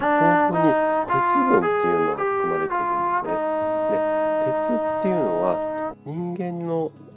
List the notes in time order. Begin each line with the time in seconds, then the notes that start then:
0.00 D4
0.53 D#4
1.08 F4
1.62 G#4
2.17 G4
2.70 F4
3.24 D#4